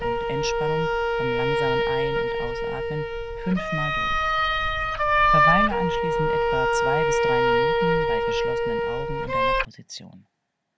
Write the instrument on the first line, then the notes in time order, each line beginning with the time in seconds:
oboe
0.00 A#4
3.55 D#5
4.98 D5
5.70 A#4
9.28 C5